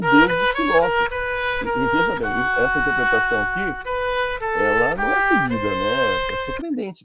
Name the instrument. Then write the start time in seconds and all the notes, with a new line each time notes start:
oboe
0.02 A#4
0.27 B4
0.54 C#5
0.81 A#4
1.11 B4
1.65 A#4
2.22 F#4
3.85 B4
4.40 A4
4.96 G4
5.49 C5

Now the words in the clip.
Deus dos filósofos. E, e veja bem, essa interpretação aqui ela não é seguida, né? É surpreendente